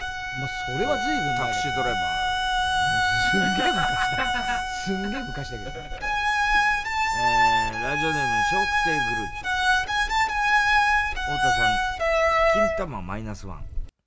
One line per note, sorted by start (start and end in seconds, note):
0.00 6.00 F#5
6.00 6.85 G#5
6.85 7.70 A5
7.73 9.43 G#5
9.43 9.86 F#5
9.87 10.09 G#5
10.09 10.28 A5
10.28 11.14 G#5
11.15 11.99 F#5
11.99 12.85 E5